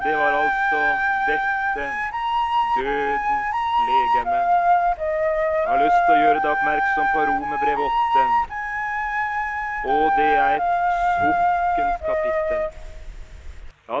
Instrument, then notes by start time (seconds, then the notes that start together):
flute
0.00 G5
1.75 G#5
2.11 A#5
2.84 G#5
3.52 A#5
4.24 F5
4.97 D#5
5.66 F5
6.33 G5
7.40 G#5
7.75 A#5
8.49 G#5
9.87 G5
10.57 F5
12.00 D#5